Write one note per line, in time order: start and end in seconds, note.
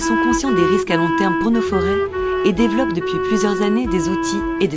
0.00 0.42 E4
0.43 0.85 F#4
0.86 1.50 E4
1.50 1.69 F#4
1.69 2.09 G4
2.09 2.52 F#4
2.54 2.97 E4
2.97 3.82 F#4
3.82 4.67 E4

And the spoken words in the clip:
sont conscients des risques à long terme pour nos forêts et développent depuis plusieurs années des outils et des